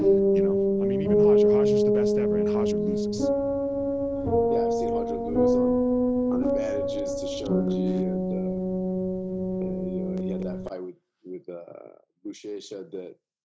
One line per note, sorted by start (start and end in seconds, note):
0.00 1.05 G3
1.05 3.19 G#3
3.19 4.26 C#4
4.26 5.33 A#3
5.34 6.41 B3
6.41 7.48 C#4
7.48 10.69 F#3